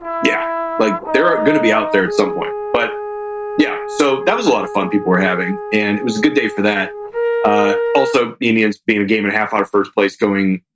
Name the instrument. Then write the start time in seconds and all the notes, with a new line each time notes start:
trombone
0.00 E4
1.05 D#4
2.03 G#4
7.12 A#4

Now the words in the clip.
Yeah, like they're going to be out there at some point. But yeah, so that was a lot of fun people were having, and it was a good day for that. Uh, also, the Indians being a game and a half out of first place going